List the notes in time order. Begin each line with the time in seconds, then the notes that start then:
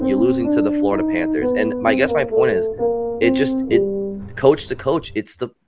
0.00 C4
0.44 D4
0.91 D#4
1.41 B3
1.85 C4
2.07 A#3
2.30 A3
2.78 A#3
3.21 C4
3.69 G3